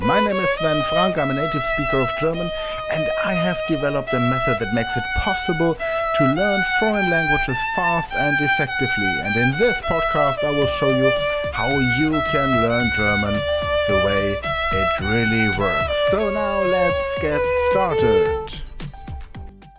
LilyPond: \new Staff \with { instrumentName = "violin" } { \time 4/4 \tempo 4 = 104 b'8 cis''8 dis''4 e''2 | dis''2. e''4 | fis''2 e''4 fis''4 | g''4 a''4 g''4 fis''4 |
g''8 fis''8 e''4 d''2 | fis''4 e''4 fis''4 d''4~ | d''4 e''4 fis''4 e''8 d''8 | cis''2 b'4 a'4 | }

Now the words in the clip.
My name is Sven Frank. I'm a native speaker of German, and I have developed a method that makes it possible to learn foreign languages fast and effectively. And in this podcast, I will show you how you can learn German the way it really works. So now let's get started.